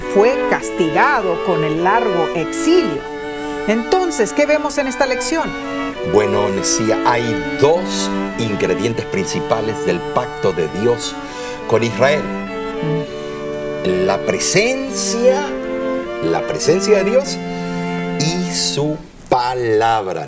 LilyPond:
<<
  \new Staff \with { instrumentName = "violin" } { \time 4/4 \tempo 4 = 101 b'4 cis''4 a'4 d''4 | e''4 fis''2. | g''4 fis''8 e''8 d''4 e''4 | fis''4 e''2 fis''4~ |
fis''1 | e''4. d''2~ d''8~ | d''2 c''4 d''4 | e''4 f''2. | }
  \new Staff \with { instrumentName = "violin" } { \time 4/4 fis'8 gis'8 a'4 cis''4 b'4 | a'1 | b'4 cis''4 b'4. a'8~ | a'4 b'4 a'2~ |
a'2. b'4~ | b'4 a'4 fis'2~ | fis'4 g'4~ g'16 f'4.~ f'16 | g'4 a'2. | }
  \new Staff \with { instrumentName = "viola" } { \time 4/4 d'4 e'4 g'4 fis'4 | e'4 d'2.~ | d'4 cis'4 fis'4 e'4 | d'8 cis'8 d'4 cis'4 d'4~ |
d'1~ | d'4 cis'4 a2~ | a4 ais4 c'4 ais4~ | ais4 c'2. | }
  \new Staff \with { instrumentName = "cello" } { \time 4/4 b4 a2 b4 | cis'4 d'2 cis'4 | b4 ais4 b4 cis'4 | d'4 g4 a4 d4~ |
d2 d'8 cis'8 b8 a8 | g4 a4 d2~ | d4 g4 a4 ais4 | g4 f2. | }
>>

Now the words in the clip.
fue castigado con el largo exilio. Entonces, ¿qué vemos en esta lección? Bueno, Nesía, hay dos ingredientes principales del pacto de Dios con Israel. La presencia, la presencia de Dios y su palabra.